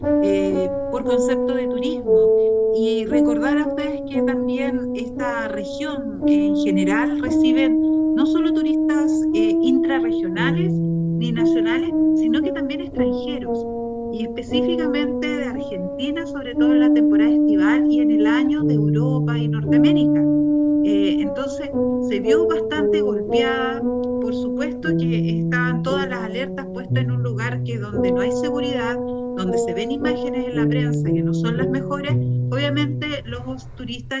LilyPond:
\new Staff \with { instrumentName = "tuba" } { \time 4/4 \tempo 4 = 58 d'8 cis'8 b4 a4 d'8 cis'8 | b4 cis'4 d'4 dis'4~ | dis'4 e'4 e4 e'8 dis'8 | cis'8 b8 ais4 b4 cis'4 |
d'2 d4 d'4~ | d'8 cis'8 b8 a8 gis8 ais8 b4 | e4 fis4 b,4 b4~ | b8 ais8 b8 d8 e8 fis8 b,4 | }